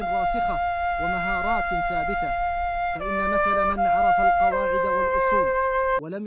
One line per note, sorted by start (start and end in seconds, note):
0.00 2.99 F5
2.99 3.74 D5
3.76 4.51 F5
4.51 5.99 C5